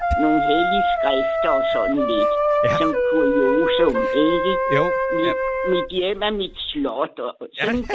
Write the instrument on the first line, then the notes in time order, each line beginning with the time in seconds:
flute
0.00 F5
0.96 E5
1.95 D5
2.93 B4
3.93 C5